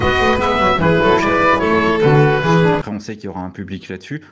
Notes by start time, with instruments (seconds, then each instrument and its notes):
0.00 double bass B3, saxophone F#4, violin B4, oboe D#5
0.20 double bass A3
0.37 double bass G#3, saxophone B3, oboe E5
0.59 double bass F#3
0.78 double bass E3, saxophone E4, violin G#4, oboe B4
1.02 double bass F#3, violin A4
1.20 double bass G#3, violin B4, oboe D5
1.59 double bass A3, violin A4, oboe C#5
2.01 double bass D3, saxophone F#4, oboe B4
2.42 double bass E3, saxophone E4, violin G#4
2.61 saxophone D4